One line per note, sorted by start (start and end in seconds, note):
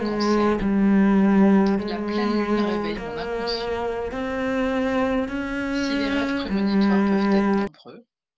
0.00 0.59 G#3
0.60 1.78 G3
1.78 2.95 G#3
2.97 4.11 A#3
4.11 5.28 C4
5.28 6.45 C#4
6.49 7.67 G3